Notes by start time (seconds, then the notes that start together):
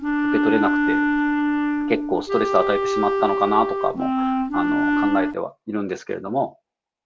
0.00 D4
2.26 G4
3.95 C4
4.49 D4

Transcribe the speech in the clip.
受け取れなくて、結構ストレスを与えてしまったのかなとかも、あの、考えてはいるんですけれども、